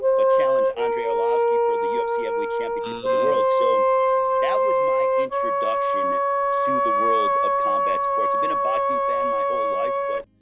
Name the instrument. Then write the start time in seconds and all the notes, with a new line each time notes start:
saxophone
0.00 C5
0.74 A#4
3.02 C5
5.28 C#5